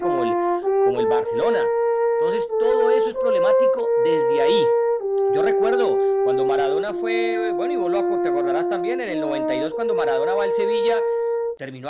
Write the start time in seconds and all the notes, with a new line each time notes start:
0.00 F4
0.62 G4
0.94 A4
1.24 A#4
2.49 A4
3.14 C5
3.76 A#4
4.99 G4
6.88 F4
9.06 D#4
9.70 A#4